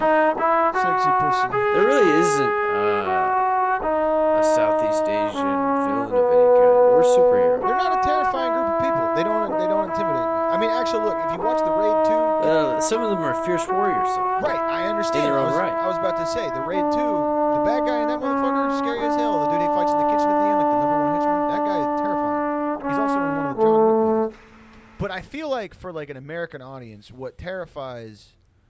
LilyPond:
\new Staff \with { instrumentName = "trombone" } { \time 4/4 \tempo 4 = 79 dis'8 e'8 fis'4 gis'2 | fis'4 dis'2 cis'4 | b2 fis'4 e'4~ | e'8 dis'8 e'2 dis'4~ |
dis'4 e'4 fis'4 e'4~ | e'2 d'2 | cis'4 d'2.~ | d'2 cis'4 a4 | }